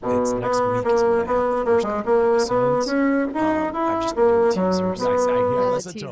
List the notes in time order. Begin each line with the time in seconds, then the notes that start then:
0.02 B2
0.41 B3
0.84 A#3
1.26 B3
1.65 A#3
1.82 G#3
2.05 A#3
2.47 B3
2.85 C#4
3.33 D#4
3.73 E4
4.15 A#3
4.54 F#3
4.98 B3